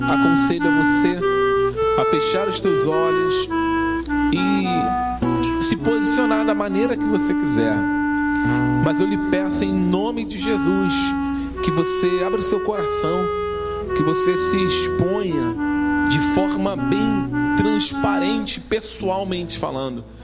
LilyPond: \new Staff \with { instrumentName = "clarinet" } { \time 4/4 \tempo 4 = 104 cis'4 d'4 g'4 a'4~ | a'8 g'8 fis'4 e'4 d'8 cis'8 | b4 e'4 d'4. cis'8 | d'1~ |
d'2 cis'2 | fis'2 gis'2 | fis'2~ fis'8 e'8 d'4~ | d'4 cis'4 d'4 cis'4 | }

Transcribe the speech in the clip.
Aconselho a você a fechar os teus olhos e se posicionar da maneira que você quiser. Mas eu lhe peço em nome de Jesus que você abra seu coração, que você se exponha de forma bem transparente, pessoalmente falando